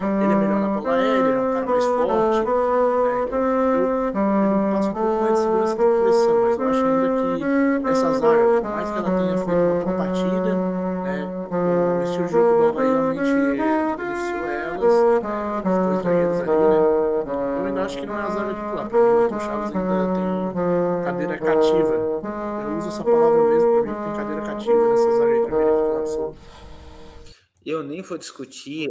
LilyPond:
\new Staff \with { instrumentName = "bassoon" } { \time 4/4 \tempo 4 = 73 g4 c'4 b8 a8 b4 | c'4 g4 a4 ais4 | c'4 cis'8 c'8 ais8 gis8 fis8 f8 | fis2 f4 ais8 c'8 |
cis'8 dis'8 f'4 ais8 gis8 fis8 f8 | dis4 cis4 gis4 ais8 gis8 | fis4 f4 dis4 gis4 | ais4 gis4 ais4 dis4 | }